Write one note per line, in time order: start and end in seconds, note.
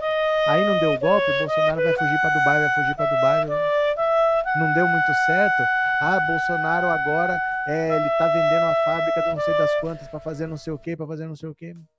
0.00 0.98 D#5
1.00 1.47 C#5
1.47 1.71 D#5
1.75 1.96 B4
1.96 2.95 F#5
2.97 3.46 E5
3.47 3.95 D5
3.95 4.44 E5
4.44 7.88 F#5
7.88 9.35 E5
9.35 9.85 D5